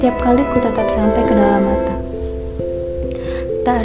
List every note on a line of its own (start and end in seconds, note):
0.00 1.00 G#3
0.00 1.00 B3
0.00 1.00 B4
0.00 0.77 E5
0.77 1.00 D5
1.00 2.00 A3
1.00 2.00 E4
1.00 2.02 A4
1.00 2.00 C5